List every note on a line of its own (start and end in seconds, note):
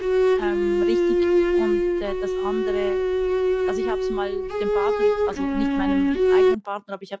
0.00 0.39 F#4
0.39 2.04 F4
2.04 4.49 F#4
4.49 5.31 G#4
5.36 6.15 C#4
6.15 6.55 F#4